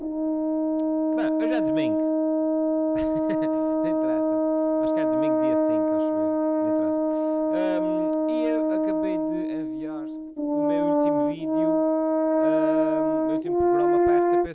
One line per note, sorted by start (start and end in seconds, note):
0.00 10.34 D#4
10.36 11.37 D4
11.37 13.43 D#4
13.43 14.46 F4